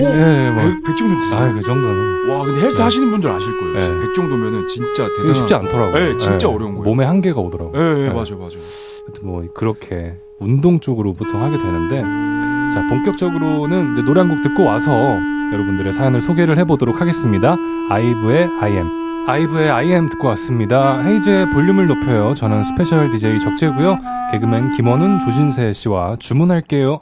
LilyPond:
\new Staff \with { instrumentName = "clarinet" } { \time 4/4 \tempo 4 = 75 dis'4 e'4 fis'4 gis'4 | fis'2 gis'4 a'8 fis'8 | gis'1~ | gis'2 e'4 d'4~ |
d'8 cis'8 d'2.~ | d'4 e'2.~ | e'2 d'2 | c'8 e'8 d'8 c'8 b8 c'16 d'16 c'4 | }